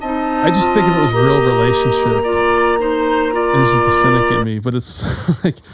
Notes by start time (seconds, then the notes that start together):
0.00 C4 D#4 D#5 A5
0.57 F4
1.11 A#3 G4 A#5
2.23 F4 D5
2.78 D#4 C5
3.31 F4 D5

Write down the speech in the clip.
I just think if it was real relationship, this is the cynic in me, but it's like